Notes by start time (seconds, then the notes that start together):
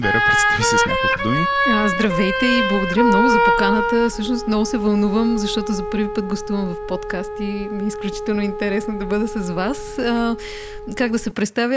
0.02 G#4
0.59 A#4
0.87 C5
1.17 C#5
2.09 C5
2.96 A#4
4.10 G#4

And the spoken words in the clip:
Вера, представи се с няколко думи. А, здравейте и благодаря много за поканата. Всъщност много се вълнувам, защото за първи път гостувам в подкаст и ми е изключително интересно да бъда с вас. А, как да се представя?